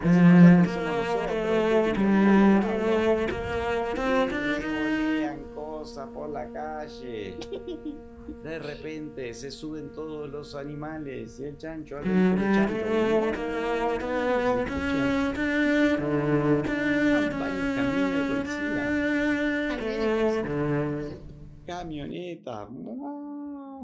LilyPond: \new Staff \with { instrumentName = "cello" } { \time 4/4 \tempo 4 = 91 f4 ais4 a4 g4 | a4 ais4 c'8 d'8 dis'4 | ais1~ | ais1~ |
ais2~ ais16 fis8 g8 a8.~ | a16 ais4 b4 cis'4 d'8.~ | d'16 d4 d'4 cis'4.~ cis'16 | d'2 a4 d4 | }